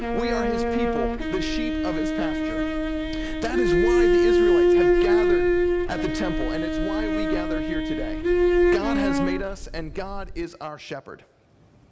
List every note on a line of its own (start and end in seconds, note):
0.00 1.18 A#3
1.19 3.52 D#4
3.52 5.87 F4
5.89 8.24 D#4
8.24 8.81 F4
8.81 9.40 C#4